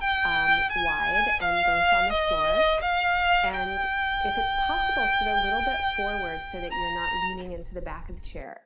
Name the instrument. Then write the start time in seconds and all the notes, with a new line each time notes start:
violin
0.00 G5
0.69 G#5
1.40 F5
2.10 D#5
2.81 F5
3.53 G5
6.70 A#5